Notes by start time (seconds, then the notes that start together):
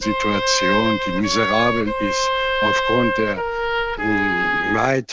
0.01 C5
1.22 C#5
1.85 C5
3.36 A#4
3.97 G#4